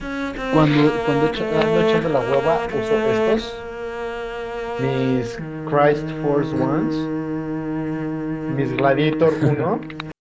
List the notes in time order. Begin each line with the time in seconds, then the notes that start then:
0.01 C#4
0.36 C4
0.66 A#3
1.35 A3
2.02 A#3
2.70 A3
3.38 A#3
5.38 D#3